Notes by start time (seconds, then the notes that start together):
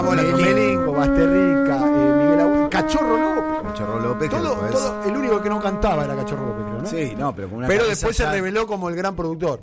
0.00 C4
0.90 C#4
1.78 D4
2.73 D#4
3.62 G#3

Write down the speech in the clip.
Estamos hablando Melingo. Melingo, Basterrica, eh, Miguel Abue- Cachorro López. Cachorro López, que Todo, después... todo, el único que no cantaba era Cachorro López, creo, ¿no? Sí, no, pero con una Pero después se reveló como el gran productor.